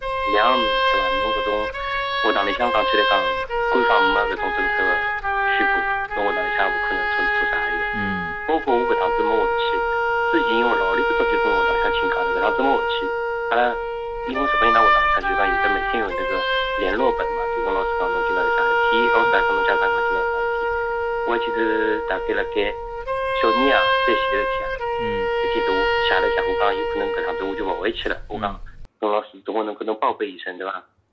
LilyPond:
\new Staff \with { instrumentName = "oboe" } { \time 4/4 \tempo 4 = 69 c''2 cis''4 c''4 | ais'4 gis'4 g'4 gis'4~ | gis'2 ais'2~ | ais'1~ |
ais'8 d''4 g'4 c''4 ais'8~ | ais'1~ | ais'2~ ais'8 c''4.~ | c''8 ais'2.~ ais'8 | }